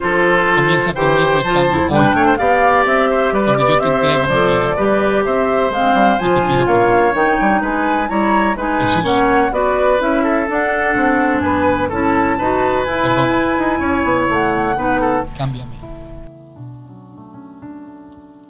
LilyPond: <<
  \new Staff \with { instrumentName = "flute" } { \time 4/4 \tempo 4 = 126 c''2 g''4 a''4 | g''4 f''4 e''4 d''4 | e''4 d''2 e''4 | f''4 gis''4 f''4 g''4 |
gis''4 ais''4 gis''4 fis''4 | d''4 e''4 fis''2 | gis''4 a''2 gis''4~ | gis''2 fis''2 | }
  \new Staff \with { instrumentName = "oboe" } { \time 4/4 a'2 c''2 | b'8 cis''16 c''16 d''4. c''8 b'8 d''8 | c''2 b'4 c''4~ | c''2 cis''2 |
b'4 cis''4 b'4 cis''4 | b'4. a'2~ a'8 | b'4 a'4 b'2~ | b'4 cis''2 b'8 a'8 | }
  \new Staff \with { instrumentName = "clarinet" } { \time 4/4 f'2 g'4 f'8 e'8 | d'4 g'2.~ | g'4 a'4 g'2 | c'4 f'2 dis'4~ |
dis'4 e'4 dis'4 cis'4 | fis'4 e'4 d'2~ | d'4 e'4 fis'4 e'4~ | e'2. dis'4 | }
  \new Staff \with { instrumentName = "bassoon" } { \time 4/4 f2 e4 f4 | g8 a8 b4 c'4 g8 b8 | c'4 f4 g4 c'4 | gis8 g8 f4 ais4 dis8 g8 |
gis4 g4 gis4 ais4 | b4 cis'4 d'4 c'4 | b4 cis'4 dis'4 e'4~ | e'8 dis'8 cis'8 b8 a4 b4 | }
>>